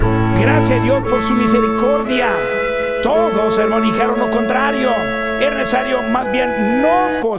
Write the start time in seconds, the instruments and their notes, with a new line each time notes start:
0.00 double bass A2, cello C#4, clarinet E4, flute A4
1.03 double bass A3, cello E4, clarinet A4, flute C#5
2.04 double bass G#3, clarinet B4, flute E5
3.11 double bass A3, clarinet A4, flute C#5
4.11 clarinet C#5, flute E5
6.20 double bass E4, clarinet B4, flute G#5
6.72 cello D#4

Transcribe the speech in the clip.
Gracias a Dios por su misericordia. Todos, hermanos, dijeron lo contrario. Era necesario más bien no